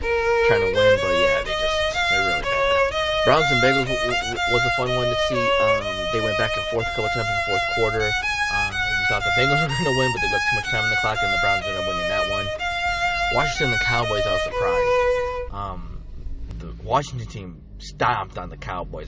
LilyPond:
\new Staff \with { instrumentName = "violin" } { \time 4/4 \tempo 4 = 124 ais'4. c''8 cis''4 dis''4 | f''4 cis''4 dis''4 f''4 | dis''8 f''16 fis''16 f''4 dis''4 cis''4 | dis''2 f''2~ |
f''8 fis''8 gis''4 fis''4 f''4 | ais''4 gis''4 fis''4 f''4 | dis''2 f''2 | fis''4 dis''4 b'2 | }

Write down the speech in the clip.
trying to win, but yeah, they just they're really bad. Browns and Bengals w- w- was a fun one to see. Um, they went back and forth a couple times in the fourth quarter. Uh, you thought the Bengals were going to win, but they left too much time on the clock, and the Browns ended up winning that one. Washington and the Cowboys, I was surprised. Um, the Washington team stomped on the Cowboys.